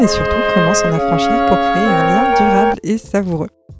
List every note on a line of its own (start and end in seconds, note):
0.00 0.91 G#3
0.00 1.84 G#4
0.00 0.92 C5
0.00 0.92 D#5
0.93 1.82 C#4
0.93 2.74 C#5
0.93 1.86 F5
1.82 2.28 C4
1.82 2.74 A#4
1.82 2.74 G5
2.30 2.74 A#3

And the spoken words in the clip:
Et surtout, comment s'en affranchir pour créer un lien durable et savoureux?